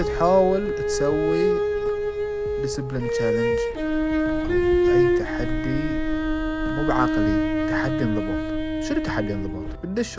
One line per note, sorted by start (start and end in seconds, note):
0.00 2.98 G#4
3.00 3.75 A#4
3.75 4.49 D#4
4.49 5.23 F4
5.23 9.73 D#4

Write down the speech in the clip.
تحاول تسوي discipline challenge أو أي تحدي مو بعقلي تحدي انضباط. شنو تحدي انضباط؟ بتدش